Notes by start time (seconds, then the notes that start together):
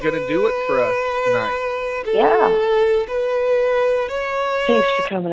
0.00 B4
2.05 A4
3.07 B4
4.08 C#5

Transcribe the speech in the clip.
going to do it for us tonight. Yeah. Thanks for coming